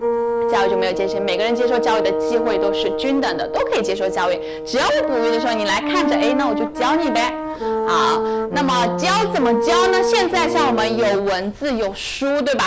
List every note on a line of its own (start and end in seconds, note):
0.00 0.88 A#3
0.88 4.91 D#3
4.92 5.80 D#4
5.80 6.69 D4
6.73 7.58 D#4
7.58 8.48 A3
8.49 9.38 F3
9.38 10.28 A#3
10.28 11.18 A#2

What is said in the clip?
教育就没有界限，每个人接受教育的机会都是均等的，都可以接受教育。只要我捕鱼的时候你来看着，哎，那我就教你呗。好，那么教怎么教呢？现在像我们有文字有书，对吧？